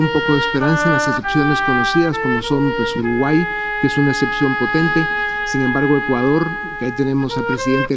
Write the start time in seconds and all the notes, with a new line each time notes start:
0.00 A#4
0.59 D4
1.22 G4
2.12 A4
2.42 A#4
3.02 G#4
7.29 A#4
7.57 C5